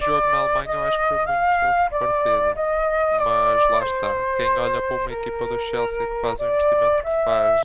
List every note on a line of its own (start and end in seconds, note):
0.00 0.63 D5
0.65 1.26 D#5
1.26 1.89 F5
1.90 2.54 D5
2.55 3.18 D#5
3.18 3.80 D5
3.80 5.08 C5
5.09 6.37 A#4
6.38 7.02 D5
7.03 7.63 E5